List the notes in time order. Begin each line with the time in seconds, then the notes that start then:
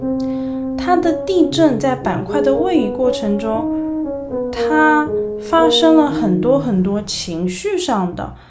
0.00 C4
1.02 C#4
1.50 C#3
2.03 F#3
2.28 G#3
2.53 A#3
2.75 B3
3.03 C#4
3.54 D#4
4.04 C#4
4.30 B3
4.55 A#3
5.06 G#3
5.57 A#3
6.07 D#3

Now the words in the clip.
它的地震在板块的位移过程中，它发生了很多很多情绪上的、